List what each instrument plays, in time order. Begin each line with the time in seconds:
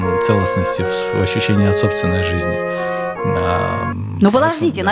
0.00 tuba A#3, trombone F4, horn A#4, trumpet C#5
0.41 horn C5
0.76 tuba F#3, trombone A#4, horn C#5, trumpet F#5
1.55 tuba G#3, trombone G#4, trumpet D#5
2.35 tuba F3, horn C5
2.76 trombone F#4
3.15 tuba A#3, trombone F4, horn A#4, trumpet C#5